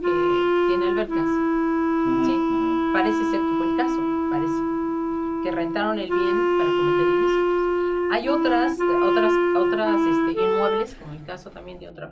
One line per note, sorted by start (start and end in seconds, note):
0.00 1.06 F4
1.06 6.07 E4
6.07 8.20 F4
8.23 8.76 E4
8.76 9.81 F4
9.81 10.33 E4
10.33 10.86 A4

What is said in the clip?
que, que tiene albercas, Sí. parece ser que fue el caso, parece, que rentaron el bien para cometer ilícitos. Hay otras, eh, otras, otras este, inmuebles, como el caso también de otra